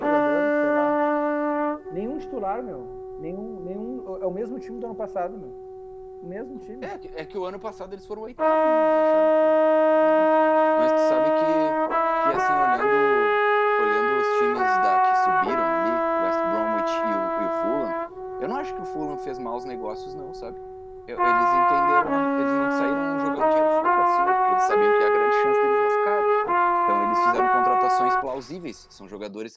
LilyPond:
\new Staff \with { instrumentName = "trombone" } { \time 4/4 \tempo 4 = 68 d'2 fis'2~ | fis'1~ | fis'4. dis'2~ dis'8~ | dis'4. e'8 fis'8 gis'4.~ |
gis'8 fis'4 e'2~ e'8~ | e'8 fis'2.~ fis'8 | f'4 cis'4. dis'8 f'8 fis'8 | gis'2 f'4 fis'4 | }